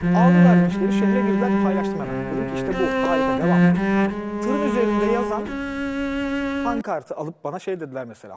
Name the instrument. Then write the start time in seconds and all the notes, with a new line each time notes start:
cello
0.02 F3
0.70 G3
2.03 C3
2.72 C4
3.41 F3
3.76 G3
4.09 G#3
5.47 C#4